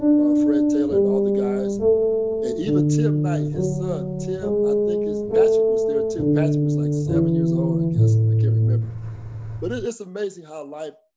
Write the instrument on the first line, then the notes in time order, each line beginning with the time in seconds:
tuba
0.00 D4
0.91 G3
1.79 A3
2.65 D3
3.56 F#3
4.42 G#3
5.30 A3
6.19 D3
7.08 E3
7.95 A2